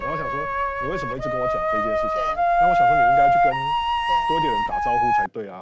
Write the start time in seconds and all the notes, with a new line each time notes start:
0.00 C#5
1.18 D#5
2.35 F5
3.50 A#5
4.70 G#5